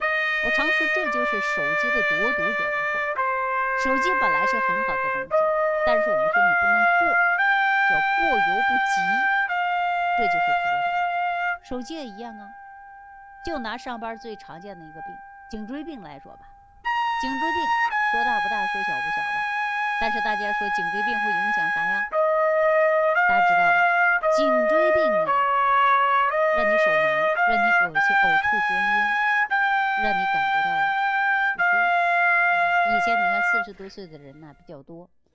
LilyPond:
\new Staff \with { instrumentName = "trumpet" } { \time 4/4 \tempo 4 = 57 dis''4 d''2 c''4~ | c''4 dis''4 f''4 g''4~ | g''4 f''2 g''4~ | g''1 |
ais''4 gis''2.~ | gis''4 dis''4 f''4 dis''4 | cis''4 dis''4 f''8 g''8 gis''4 | g''2 f''2 | }